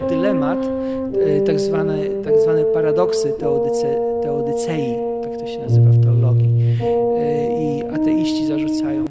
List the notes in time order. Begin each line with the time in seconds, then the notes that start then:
0.00 C4
1.11 G3
2.24 A3
3.40 A#3
5.67 A#2
6.79 A#3
7.91 D#4